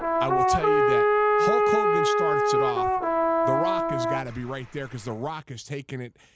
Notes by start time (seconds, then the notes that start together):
0.00 E4
0.29 F#4
0.62 G#4
2.75 F#4
3.01 E4